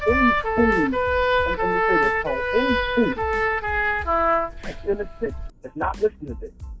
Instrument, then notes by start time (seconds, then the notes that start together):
oboe
0.00 D5
0.43 A4
0.92 B4
1.57 A4
2.25 B4
3.16 A4
3.62 G#4
4.05 E4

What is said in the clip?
any fool, and let me say this, Tone, any fool that's innocent, that's not listening to this,